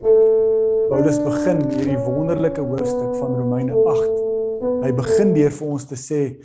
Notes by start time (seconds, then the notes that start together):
0.02 A3
0.92 D4
1.85 C#4
2.77 B3
3.69 A3
4.60 B3
5.05 A3